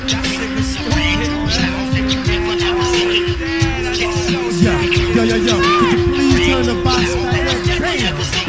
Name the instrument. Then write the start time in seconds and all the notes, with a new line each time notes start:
viola
0.00 C4
0.78 D4
1.51 C4
2.24 F4
3.38 E4
3.74 F4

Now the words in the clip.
Yo, yo, yo, yo, could you please turn the box back up?